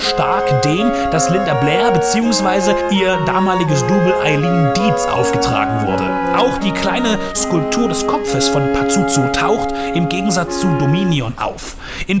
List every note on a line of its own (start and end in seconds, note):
0.00 0.74 G#3
0.00 1.45 G#4
0.00 0.75 C5
0.00 0.75 F#5
0.75 1.11 C#4
0.75 2.21 C#5
0.75 1.47 F5
1.11 1.48 C4
1.45 2.20 A#3
1.45 2.18 A#4
1.45 2.20 F#5
2.20 2.93 G#3
2.20 2.57 D#4
2.20 2.93 C5
2.20 2.93 G#5
2.58 2.94 F4
2.93 3.65 F#3
2.93 3.69 F#4
2.93 3.30 A#4
2.93 3.66 A#5
3.32 3.68 C#5
3.65 4.01 F3
3.65 5.13 G#4
3.65 4.41 C5
3.65 4.39 G#5
4.04 4.41 G#3
4.40 4.76 C#4
4.40 5.86 C#5
4.40 5.13 F5
4.76 5.13 B3
5.13 5.49 A#3
5.13 7.33 C#4
5.13 5.87 F#5
5.49 5.86 G#3
5.86 6.21 F#3
5.86 6.60 B4
5.86 6.59 G#5
6.21 6.57 F3
6.59 7.32 F#3
6.59 7.32 A#4
6.59 8.24 D#5
7.32 8.24 G#3
7.32 8.24 C4
7.32 11.16 G#4
8.24 10.44 C#3
8.24 10.43 C#4
8.24 10.45 F5
10.43 11.17 C#4
10.43 11.16 F4
10.43 11.18 G#5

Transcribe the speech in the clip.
stark dem, das Linda Blair bzw. ihr damaliges Double Eileen Dietz aufgetragen wurde. Auch die kleine Skulptur des Kopfes von Pazuzu taucht im Gegensatz zu Dominion auf. In